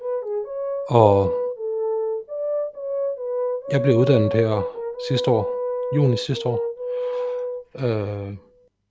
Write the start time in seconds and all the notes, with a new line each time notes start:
0.00 B4
0.22 G#4
0.44 C#5
0.91 B4
1.56 A4
2.28 D5
2.73 C#5
3.16 B4
3.61 C#5
4.49 B4
4.74 A#4
4.93 B4
6.32 A#4
6.76 B4